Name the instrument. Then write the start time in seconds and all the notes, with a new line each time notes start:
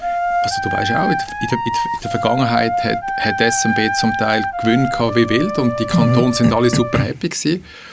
flute
0.00 F5
0.49 G5
1.25 G#5
1.48 A#5
2.03 F5
3.01 G5
4.52 F5
5.05 D5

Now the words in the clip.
also du weißt auch, in der, in der, Vergangenheit hat, hat SMB zum Teil Gewinn gehabt wie wild und die Kantone mhm. sind alle super happy gewesen.